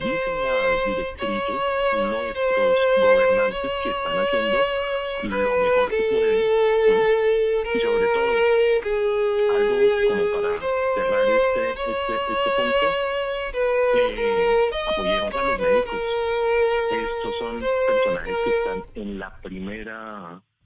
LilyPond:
\new Staff \with { instrumentName = "violin" } { \time 4/4 \tempo 4 = 102 c''2 cis''2 | c''2 cis''2~ | cis''4 b'4 a'2~ | a'4 ais'2 gis'4~ |
gis'2 c''2 | cis''2. b'4 | ais'4 dis''4 cis''8 b'8 ais'4~ | ais'2 c''4 ais'4 | }